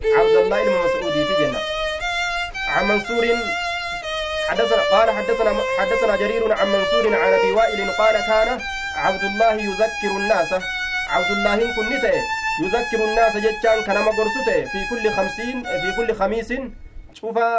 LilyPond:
\new Staff \with { instrumentName = "violin" } { \time 4/4 \tempo 4 = 119 a'4 c''4 d''4 dis''4 | f''4 g''4 f''2 | dis''4 d''4 c''2~ | c''4 d''4 ais'4 f''4~ |
f''4 g''2 gis''4~ | gis''4 fis''4 f''4 fis''4 | a''4 gis''2 fis''8 gis''8 | a''4 gis''2 fis''4 | }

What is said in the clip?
cabdallahi ilma mas'uudiiti عن منصور حدثنا قال حدثنا حدثنا جرير عن منصور عن أبي وائل قال كان عبد الله يذكر الناس. عبد الله كن نته يذكر الناس جتان كنما غرسته في كل خمسين في كل خميس. شوف